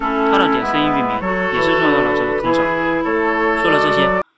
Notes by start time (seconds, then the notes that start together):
0.00 A3 C#4 E4 A4
0.60 G#3 B3 B4
1.20 F#3 F#4 A4 C#5
1.54 E3
1.81 D3 B4
2.42 E3 E4 G#4
3.04 A3 A4 C#5
3.64 G#3 F#4 D5
3.96 F#3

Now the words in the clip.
它的点 cn 域名也是撞到了这个坑上。说了这些，